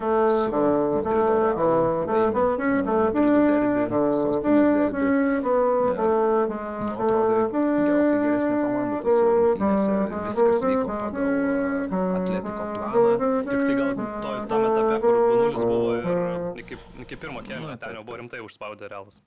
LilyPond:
\new Staff \with { instrumentName = "bassoon" } { \time 4/4 \tempo 4 = 116 a4 d4 a4 e4 | a8 b8 cis'8 a8 d'4. d8~ | d8 d'4 cis'4 b4 a8~ | a8 gis4 a4 d'4.~ |
d'4. ais4 g4 gis8 | ais8 c'8 gis8 cis'4. fis4 | gis4 ais8 c'8 cis'4 gis4 | a4 ais4 ais,4 f4 | }